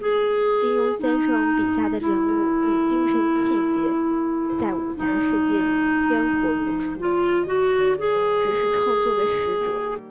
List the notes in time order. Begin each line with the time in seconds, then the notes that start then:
0.00 G#4
0.99 D#4
1.98 E4
4.96 D#4
6.99 F4
7.46 F#4
7.98 G#4